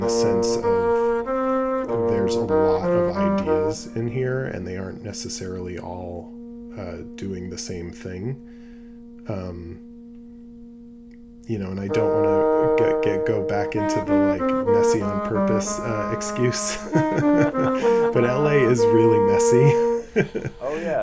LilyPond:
\new Staff \with { instrumentName = "bassoon" } { \time 4/4 \tempo 4 = 96 ais,4 ais4 c'4 ais,4 | dis8 f8 g8 dis8 ais2~ | ais1~ | ais1~ |
ais2. dis4~ | dis2 dis'8 d'8 c'8 ais8 | gis8 g8 gis2 dis'8 d'8 | c'8 ais8 gis4 ais2 | }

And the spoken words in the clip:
the sense of there's a lot of ideas in here and they aren't necessarily all uh, doing the same thing. Um, you know, and I don't want to get get go back into the like messy on purpose uh, excuse, but LA is really messy. oh yeah,